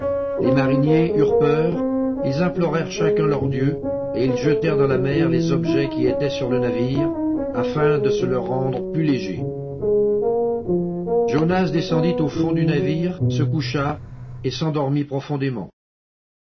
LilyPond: \new Staff \with { instrumentName = "tuba" } { \time 4/4 \tempo 4 = 141 cis'4 c'4 ais8 gis8 ais4 | c'4 cis'4 fis4 gis4 | cis4 cis'4 b8 a8 gis8 fis8 | e4~ e16 e'8 dis'8 cis'4 b8.~ |
b16 e'8 dis'8 cis'8 b8 a8 gis8 fis8.~ | fis2 cis4 gis4 | ais4 f4 ais4 fis4 | b4 e4 fis4 b,4 | }